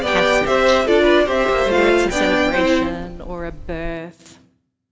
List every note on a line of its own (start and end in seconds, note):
0.00 0.44 B3
0.00 0.86 G4
0.00 0.42 D5
0.00 0.46 G5
0.45 0.87 C4
0.45 0.85 C5
0.45 0.87 E5
0.85 1.27 D4
0.85 1.26 F4
0.85 1.02 A4
0.85 1.28 D5
1.02 1.23 B4
1.26 1.48 C4
1.26 1.68 G4
1.26 2.09 C5
1.26 1.70 E5
1.49 1.66 A#3
1.66 2.07 A3
1.66 2.11 F4
1.66 2.09 F5
2.09 2.53 B3
2.09 2.55 D4
2.09 2.51 D5
2.09 2.92 G5
2.51 2.97 C4
2.51 2.97 E4
2.51 2.93 C5